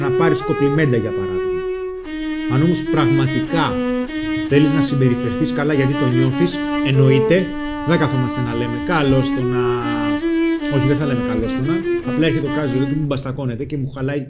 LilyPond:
\new Staff \with { instrumentName = "viola" } { \time 4/4 \tempo 4 = 147 fis'4 gis'4 fis'2~ | fis'4 dis'2 e'4 | dis'8 cis'8 b4 dis'4 cis'4 | b2 cis'8 d'8 e'8 cis'8 |
d'4 a4 d'2~ | d'2 cis'4 fis'4 | d'4 e'4 d'4 b4 | c'8 e'8 f'8 b8 e'8 d'8 cis'4 | }